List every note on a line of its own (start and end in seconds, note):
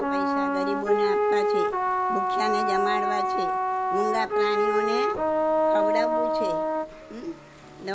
0.00 0.86 C#4
0.86 1.71 G#4
1.72 4.29 F#4
4.29 5.15 G#4
5.17 6.88 D#4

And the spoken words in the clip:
પૈસા ગરીબોને આપવા છે, ભૂખ્યાને જમાડવા છે, મૂંગા પ્રાણીઓને ખવડાવવું છે? તો